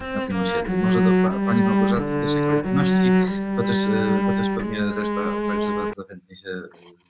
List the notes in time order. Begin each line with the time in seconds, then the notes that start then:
0.00 C4
0.31 A#3
0.67 F#3
1.31 G3
1.98 D3
2.64 F#3
3.27 G3
4.61 G#3